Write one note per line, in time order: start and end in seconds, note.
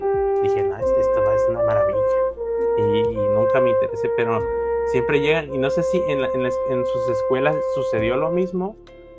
0.00 0.76 G4
0.79 1.55 C5
1.55 1.92 D5
1.92 2.31 C5
2.36 3.14 A#4
3.15 3.88 C5
3.88 5.44 A#4
5.48 8.57 C5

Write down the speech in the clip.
dije, no, esto, es una maravilla. Y, nunca me interesé, pero siempre llegan, y no sé si en, sus escuelas sucedió lo mismo,